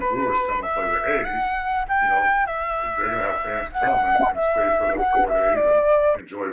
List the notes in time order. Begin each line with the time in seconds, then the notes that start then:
0.00 B4
0.62 E5
1.23 F#5
1.88 G5
2.46 E5
3.72 F#5
4.34 E5
4.96 F#5
5.28 E5
5.55 D5